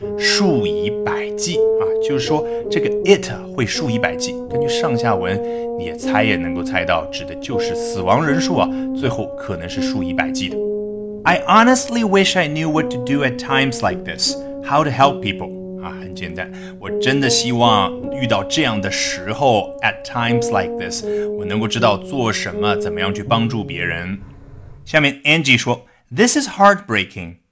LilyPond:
\new Staff \with { instrumentName = "tuba" } { \time 4/4 \tempo 4 = 80 gis2 a4 ais8 gis8 | fis4 b4 ais2 | c'4 cis'4 ais4 c'4 | cis'4 c'4 gis4 cis'4~ |
cis'4 b4 ais8 fis8 cis'4 | fis2~ fis8 gis8 ais8 b8 | cis'2. ais4 | gis4 fis4 gis4 cis4 | }